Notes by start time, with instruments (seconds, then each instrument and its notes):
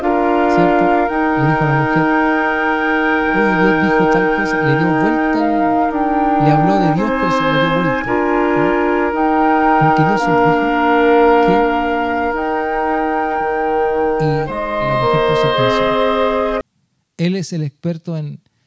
0.00 bassoon D4, clarinet F4, oboe A#4, flute F5
1.08 bassoon D#4, clarinet D#4, flute G5
3.25 bassoon D#3
4.82 bassoon D#4
5.37 flute F5
5.90 bassoon D4, flute G5
6.96 bassoon C4, oboe C5, flute G#5
8.06 bassoon D4, clarinet F4, oboe A#4
9.12 clarinet D#4, bassoon D#4, flute G5
10.19 bassoon A#3, clarinet D4, flute F5
12.32 bassoon D#4, clarinet D#4, flute G5
13.40 bassoon D#3
14.46 bassoon G#3, oboe C5, flute D#5
15.00 bassoon A#3
15.54 bassoon C4, clarinet G#4